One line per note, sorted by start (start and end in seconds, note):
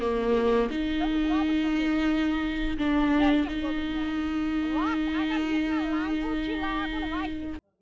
0.00 0.69 A#3
0.70 2.77 D#4
2.77 3.46 D4
3.47 7.59 D#4